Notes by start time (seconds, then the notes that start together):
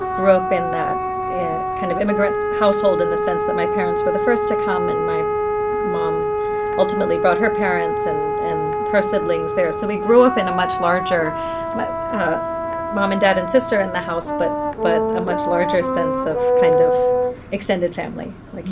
0.00 F#4
2.06 G#4
10.16 F#4
11.20 E4
14.25 D4
14.75 A3
15.28 D4
15.79 C4
16.32 B3